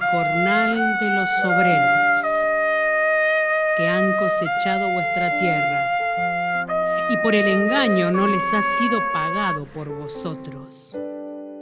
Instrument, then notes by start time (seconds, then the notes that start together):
trumpet
0.00 F5
0.75 F#5
1.48 F5
2.23 D#5
4.45 F5
6.68 D#5
8.13 C#5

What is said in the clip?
jornal de los obreros que han cosechado vuestra tierra, y por el engaño no les ha sido pagado por vosotros